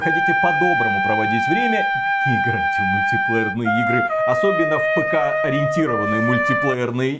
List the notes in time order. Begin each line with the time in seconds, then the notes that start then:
0.00 G5
3.64 F5
4.09 D#5
5.85 D5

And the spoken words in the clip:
хотите по-доброму проводить время, не играйте в мультиплеерные игры. Особенно в ПК-ориентированные мультиплеерные